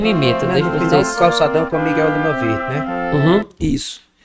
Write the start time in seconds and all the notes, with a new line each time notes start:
0.00 F3 A3 C4 F4
0.58 A3 C4 F4 C5
1.13 A#3 D5
1.42 C4
1.69 B3 D4 G4 F5
2.28 C4 E5
2.85 F3 A4 F5
3.17 E5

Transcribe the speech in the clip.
me meto, Né, no final vocês. do calçadão com a Miguel Lima Verde, né? Uhum, isso.